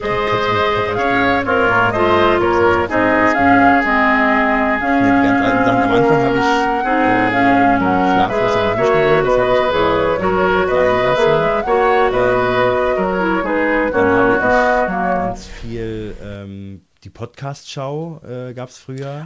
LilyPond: <<
  \new Staff \with { instrumentName = "flute" } { \time 4/4 \tempo 4 = 125 dis''2 f''4 cis''4 | dis''4 cis''4 dis''4 f''4 | dis''2 f''2~ | f''4~ f''16 fis''2 f''8.~ |
f''16 fis''4 e''2 dis''8.~ | dis''16 cis''2 dis''4 e''8.~ | e''16 fis''4 dis''2 cis''8. | b'4 cis''4 dis''4 cis''4 | }
  \new Staff \with { instrumentName = "oboe" } { \time 4/4 c''2 cis''4 f'4 | c''4 ais'4 gis'2~ | gis'1~ | gis'16 ais'2 gis'4.~ gis'16~ |
gis'16 ais'4 b'4 cis''4 b'8.~ | b'4~ b'16 ais'4 b'4.~ b'16~ | b'16 cis''4 b'4.~ b'16 ais'4 | gis'4 fis'2. | }
  \new Staff \with { instrumentName = "clarinet" } { \time 4/4 gis'2. ais'4 | f'2 dis'4 cis'4 | c'2 cis'2~ | cis'2~ cis'16 dis'4 cis'8.~ |
cis'4~ cis'16 gis'4 fis'4.~ fis'16~ | fis'16 gis'4 fis'2 gis'8.~ | gis'16 fis'2.~ fis'16 e'8 | dis'4 cis'4 b4 ais4 | }
  \new Staff \with { instrumentName = "bassoon" } { \time 4/4 gis2 cis'4 c'8 ais8 | a4 ais4 c'4 cis'4 | gis2 cis'4~ cis'16 c'8.~ | c'16 ais2 c'4 cis'8.~ |
cis'16 fis4 gis4 ais4 b8.~ | b16 e4 fis4 b4 ais8 gis16~ | gis16 ais4 b4.~ b16 fis4 | gis4 ais4 b4 fis4 | }
>>